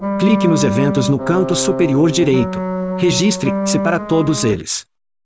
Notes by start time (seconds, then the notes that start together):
0.00 G3
1.16 C3
2.31 F#3
3.43 G3
3.95 G#3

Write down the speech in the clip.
Clique nos eventos no canto superior direito. Registre-se para todos eles.